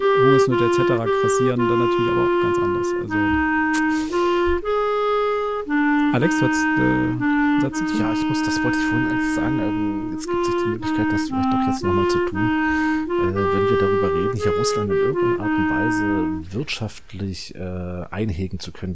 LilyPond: \new Staff \with { instrumentName = "clarinet" } { \time 4/4 \tempo 4 = 117 g'4 f'4 g'4 f'4~ | f'2 dis'2 | f'4 gis'2 d'4 | dis'2 d'4 dis'4~ |
dis'1 | f'4 dis'4 c'4 f'4 | dis'4. f'8 g'2 | gis'4 g'8 f'8 dis'2 | }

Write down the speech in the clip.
Hungersnöte etc. grassieren, dann natürlich aber auch ganz anders. Also Alex, du hast äh, einen Satz dazu? Ja, ich muss, das wollte ich vorhin eigentlich sagen. Ähm, jetzt gibt sich die Möglichkeit, das vielleicht doch jetzt nochmal zu tun äh, wenn wir darüber reden, hier Russland in irgendeiner Art und Weise wirtschaftlich äh, einhegen zu können,